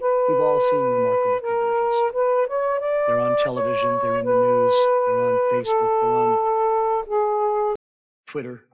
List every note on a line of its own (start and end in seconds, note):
0.00 1.41 B4
1.41 2.11 A#4
2.12 2.47 B4
2.47 2.79 C#5
2.79 3.50 D5
3.54 4.23 C#5
4.23 5.63 B4
5.63 7.04 A4
7.06 7.76 G#4